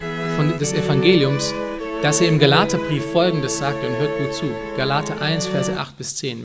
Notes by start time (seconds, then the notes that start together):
0.00 E3 B3 G#4 E5
0.60 F#3 F#4 A4 D5
1.18 G#3 E4 B4
1.78 A3 A4 C#5
2.36 E3 G#4 B4
2.66 G#3 B4
2.95 A3 A4 C#5
4.61 G#3
5.17 F#3 F#4 D5